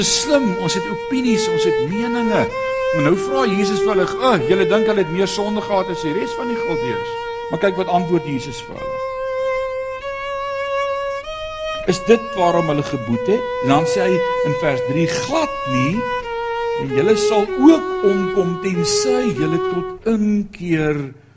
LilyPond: \new Staff \with { instrumentName = "violin" } { \time 4/4 \tempo 4 = 96 ais'2 a'4 ais'4 | c''4 g'2 a'4 | ais'1~ | ais'2 c''2 |
cis''2 dis''4 cis''4~ | cis''4 b'2.~ | b'8 cis''4 b'8 ais'4 gis'4 | fis'2 gis'4 fis'4 | }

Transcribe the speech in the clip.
is slim, ons het opinies, ons het meninge. En nou vra Jesus vir hulle, "O, oh, julle dink hulle het meer sonde gehad as die res van die Galdeërs?" Maar kyk wat antwoord Jesus vir hulle. Is dit waarom hulle geboet het? En dan sê hy in vers 3: "Glad nie, en julle sal ook omkom tensy julle tot inkeer